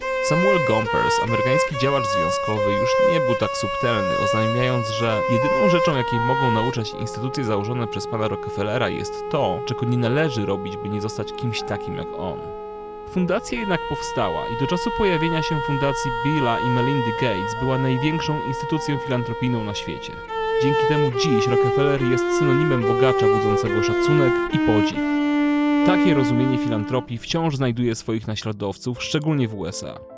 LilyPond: \new Staff \with { instrumentName = "violin" } { \time 4/4 \tempo 4 = 71 c''4 ais'8 c''8 cis''4 c''4 | cis''2 c''4 ais'4 | gis'1~ | gis'1 |
ais'1~ | ais'1 | a'4 g'4 f'4 g'4 | f'4 dis'8 d'2~ d'8 | }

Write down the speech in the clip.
Samuel Gompers, amerykański działacz związkowy, już nie był tak subtelny, oznajmiając, że jedyną rzeczą, jakiej mogą nauczać instytucje założone przez pana Rockefellera jest to, czego nie należy robić, by nie zostać kimś takim jak on. Fundacja jednak powstała i do czasu pojawienia się fundacji Billa i Melindy Gates była największą instytucją filantropijną na świecie. Dzięki temu dziś Rockefeller jest synonimem bogacza budzącego szacunek i podziw. Takie rozumienie filantropii wciąż znajduje swoich naśladowców, szczególnie w USA.